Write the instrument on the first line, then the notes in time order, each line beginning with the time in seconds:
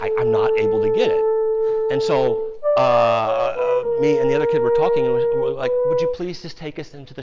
horn
0.00 A4
2.62 D5
3.24 C#5
3.55 B4
3.83 A#4
5.59 B4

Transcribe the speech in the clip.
I, I'm not able to get it, and so uh, me and the other kid were talking, and we were like, Would you please just take us into the